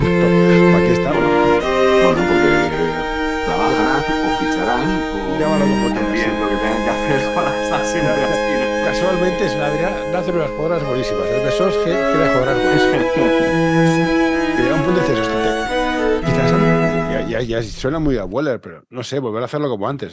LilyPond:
<<
  \new Staff \with { instrumentName = "violin" } { \time 4/4 \tempo 4 = 111 c''2 ais'4 dis''4 | f''4 g''2.~ | g''2 ais''4 gis''4~ | gis''1~ |
gis''1 | dis''2 e''4 fis''4 | gis''1 | fis''2 e''2 | }
  \new Staff \with { instrumentName = "violin" } { \time 4/4 a'2 f'4 c''4 | ais'1~ | ais'2. c''4~ | c''1~ |
c''1~ | c''2 cis''4 b'4~ | b'2. cis''4~ | cis''4 b'8 a'8 gis'2 | }
  \new Staff \with { instrumentName = "viola" } { \time 4/4 f'2 d'4 g'4 | f'4 dis'2.~ | dis'1~ | dis'1~ |
dis'1 | gis'2. fis'4 | e'1~ | e'4 dis'4 b2 | }
  \new Staff \with { instrumentName = "cello" } { \time 4/4 f2 ais4 c'4 | d'4 dis'2.~ | dis'2 g4 gis4~ | gis1~ |
gis1~ | gis2 cis'4 dis'4 | e'4 e4 e'8 dis'8 cis'8 b8 | a4 b4 e2 | }
>>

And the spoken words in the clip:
¿Para qué estamos? Bueno, porque trabajarán o ficharán o Llámalo como también lo que tengan que hacer para estar siempre así. Casualmente, San Adrián nacen unas jugadoras buenísimas. El Besos crea jugadoras buenísimas. que llega un punto y dices, hostia, Quizás ya, suena muy a Weller, pero no sé, volver a hacerlo como antes.